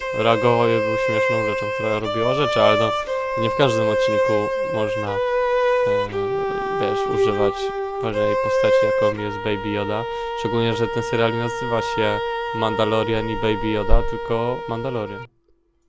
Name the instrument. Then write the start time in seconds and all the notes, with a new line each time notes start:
violin
0.00 C5
2.04 D5
3.06 C5
5.07 B4
6.12 G4
8.13 C5
9.17 A#4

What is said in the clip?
Reagował i był śmieszną rzeczą, która robiła rzeczy, ale no, nie w każdym odcinku można, e, wiesz, używać ważnej postaci, jaką jest Baby Yoda. Szczególnie, że ten serial nie nazywa się Mandalorian i Baby Yoda, tylko Mandalorian.